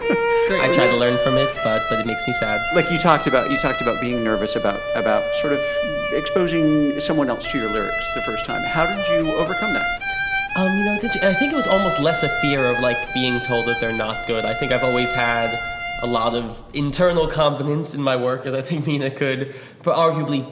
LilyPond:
\new Staff \with { instrumentName = "violin" } { \time 4/4 \tempo 4 = 117 ais'4 c''4 d''4 e''4 | f''2 e''2 | d''1~ | d''2~ d''8 e''4.~ |
e''8 f''4 d''8 dis''8 f''4 g''8~ | g''8 gis''4 g''4 e''4 f''8~ | f''8 gis''4 g''2 f''8~ | f''1 | }